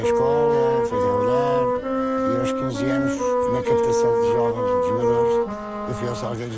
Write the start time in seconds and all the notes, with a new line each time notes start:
0.00 A#3
0.89 B3
1.81 C4
2.72 C#4
3.17 B3
3.64 A#3
4.54 B3
4.99 A#3
5.45 G#3